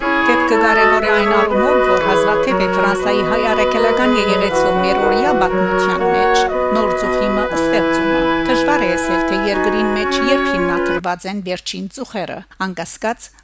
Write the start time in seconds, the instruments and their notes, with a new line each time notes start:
0.00 bassoon C#4, clarinet E4, oboe G#4, flute C#5
0.24 bassoon B3
0.49 bassoon A3, oboe A4
0.74 clarinet F#4, flute D#5
0.97 bassoon G#3, clarinet G#4, oboe B4, flute E5
1.24 bassoon A3, oboe C#5
1.47 bassoon B3, clarinet F#4, oboe B4, flute D#5
1.97 bassoon E3, clarinet G#4, flute C#5
2.47 bassoon F#3, clarinet F#4, oboe A#4
2.98 bassoon B2, oboe B4, flute D#5
3.50 bassoon B3
3.75 bassoon A#3
3.99 bassoon G#3, clarinet G#4
4.27 bassoon F#3
4.48 bassoon E3, clarinet F#4, flute F#5
4.74 bassoon C#3
4.99 bassoon D#3
5.24 bassoon E3
5.48 bassoon F#3, oboe A#4, flute C#5
5.98 bassoon A#3, oboe C#5, flute F#5
6.48 bassoon B3, oboe B4, flute D#5
6.99 bassoon B2
7.48 bassoon E3, clarinet E4, flute G#5
9.01 bassoon E4
9.50 bassoon D#4, clarinet F#4
9.98 bassoon C#4, oboe C#5
10.54 clarinet F4
10.75 oboe B4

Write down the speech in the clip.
Դեպքը կարևոր է այն առումով, որ հազվադեպ է Ֆրանսայի հայ արաքելական եկեղեցու մերօրիա բացմության մեջ նոր ծուխիմը ստեղծումը դժվար է ասել թե երկրին մեջ երբ հիմնադրված են վերջին ծուխերը անկասկած